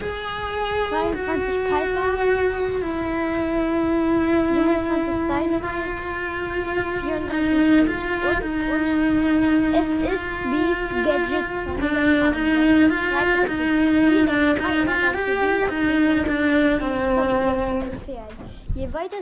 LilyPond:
\new Staff \with { instrumentName = "cello" } { \time 4/4 \tempo 4 = 107 gis'2 fis'2~ | fis'4 e'2.~ | e'2 f'2~ | f'4 dis'4 f'4 dis'4~ |
dis'2 f'2~ | f'4 d'4 dis'4 f'4 | dis'4. d'8 dis'8 f'8 g'4 | dis'4 d'4 c'2 | }